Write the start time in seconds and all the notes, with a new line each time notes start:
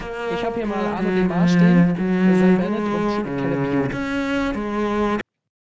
0.00 A#3
0.65 G#3
0.98 F#3
1.29 F3
1.98 F#3
2.61 G#3
3.25 C#3
3.92 C#4
4.54 G#3